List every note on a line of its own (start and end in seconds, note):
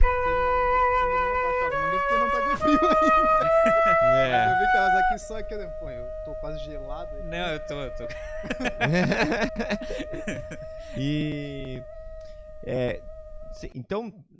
0.02 1.71 B4
1.71 2.56 C#5
2.59 3.41 D#5
3.41 4.27 E5
4.30 5.12 F#5
5.12 13.69 D#5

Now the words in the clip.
se ele não, se ainda não abaixou as mangas, é porque não tá com frio ainda. Mas É. eu vi que tava aqui só que, eu- pô, eu tô quase gelado aqui. Não, eu tô, eu tô. e. é, então,